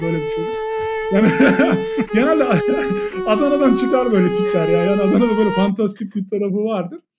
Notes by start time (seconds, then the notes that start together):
0.00 A4
2.08 G#4
3.12 F#4
4.13 G#4
5.18 A#4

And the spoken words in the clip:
Böyle bir çocuk. Yani genelde Adana'dan çıkar böyle tipler ya. Yani Adana'da böyle fantastik bir tarafı vardır.